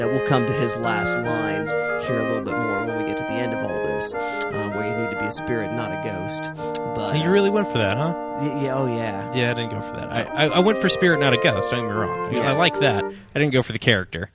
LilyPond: <<
  \new Staff \with { instrumentName = "trumpet" } { \time 4/4 \tempo 4 = 146 dis''2 f''4 g''4 | f''4 dis''4 f''4 g''4~ | g''4 gis''4 f''4 dis''8 f''8~ | f''4 g''2. |
f''1~ | f''1~ | f''4 g''8 f''8 dis''4 f''8 dis''8 | d''4 c''4 d''4 ais'4 | }
  \new Staff \with { instrumentName = "horn" } { \time 4/4 c''2~ c''8 d''8 dis''4 | d''4 c''4 ais'2 | c''2 ais'2~ | ais'1~ |
ais'1~ | ais'1~ | ais'2 c''2~ | c''8 ais'8 a'2 g'4 | }
  \new Staff \with { instrumentName = "trombone" } { \time 4/4 gis'2. ais'4~ | ais'8 gis'8 g'4 f'4 dis'4~ | dis'2 d'4 dis'4~ | dis'8 d'8 dis'2. |
d'1~ | d'1~ | d'4 dis'8 f'8 g'4 f'4~ | f'2 d'2 | }
  \new Staff \with { instrumentName = "tuba" } { \time 4/4 gis2 f4 dis4 | ais4 c'4 d'4 dis'4 | c'4 gis4 ais8 gis8 g8 gis8 | ais4 dis2. |
ais1~ | ais1~ | ais4 dis'8 d'8 c'8 ais8 a4 | ais4 f4 fis4 g4 | }
>>